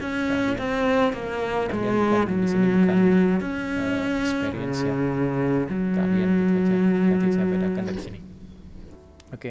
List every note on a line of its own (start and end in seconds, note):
0.00 0.57 C#4
0.58 1.13 C4
1.13 1.69 A#3
1.71 2.27 G#3
2.27 3.40 F#3
3.40 4.53 C#4
4.54 5.67 C#3
5.69 7.95 F#3